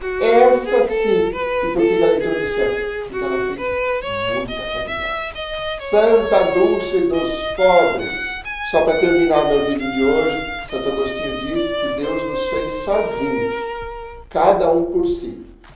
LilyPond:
\new Staff \with { instrumentName = "violin" } { \time 4/4 \tempo 4 = 135 fis'4. gis'8 a'4 b'4 | a'4 gis'2 fis'4 | b'4 cis''4 dis''4 e''4 | dis''4 cis''2. |
dis''4 f''4 fis''4 gis''4 | fis''4 dis''4 f''2 | dis''2 d''4 c''4~ | c''4 ais'2. | }